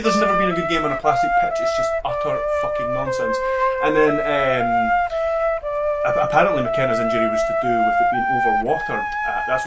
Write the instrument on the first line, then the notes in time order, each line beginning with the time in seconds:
flute
0.03 D5
0.49 E5
1.02 F5
1.50 E5
2.06 D5
3.05 C5
4.06 E5
4.57 F5
5.09 E5
5.62 D5
6.64 E5
7.63 F5
8.12 G5
8.67 G#5